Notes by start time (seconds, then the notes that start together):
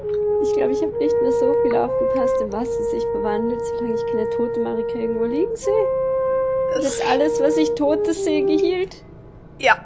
0.00 G#4
0.92 A#4
1.86 C5
2.49 A#4
5.61 C5
6.88 A#4
7.82 G#4
8.14 G4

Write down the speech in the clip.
Ich glaube, ich habe nicht mehr so viel aufgepasst, in was es sich verwandelt, solange ich keine tote Marika irgendwo liegen sehe. Das, Wird alles, was ich Totes sehe, gehielt. ja.